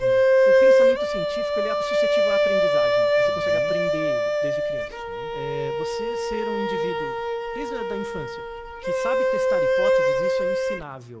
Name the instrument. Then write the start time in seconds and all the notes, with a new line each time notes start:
violin
0.00 C5
0.96 D5
4.90 A#4
8.83 C5